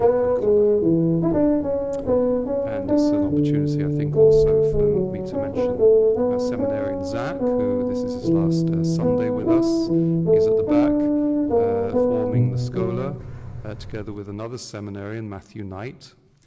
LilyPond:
\new Staff \with { instrumentName = "tuba" } { \time 4/4 \tempo 4 = 146 b4 gis4 e4 e'16 d'8. | cis'4 b4 cis'4 d'4 | d2 a4. gis8 | fis4 cis'8 b8 a4 b4 |
cis'2 b2 | e2 b4 e'4 | e4 a4 d'2 | ais4 b4 b,4 fis4 | }